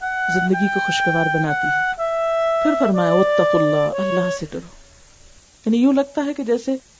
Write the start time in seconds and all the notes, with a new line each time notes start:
0.00 F#5
0.51 G5
1.46 F#5
1.96 E5
2.93 D5
3.91 C#5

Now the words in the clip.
زندگی کو خوشگوار بناتی ہے۔ پھر فرمایا وتق اللہ اللہ سے ڈرو۔ یعنی یوں لگتا ہے کہ جیسے